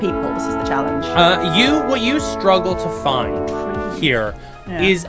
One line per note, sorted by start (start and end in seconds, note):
0.00 1.01 C#4
0.00 3.50 E4
0.00 0.99 A4
0.06 0.99 A2
0.99 1.49 E3
0.99 2.02 B3
0.99 1.99 G#4
1.51 2.00 D3
2.00 2.50 C#3
2.00 4.03 A3
2.00 3.01 A4
2.52 3.02 A2
3.02 4.02 D3
3.02 4.02 F#4
3.50 4.00 D4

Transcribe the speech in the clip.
people. This is the challenge. Uh, you what you struggle to find Tree. here is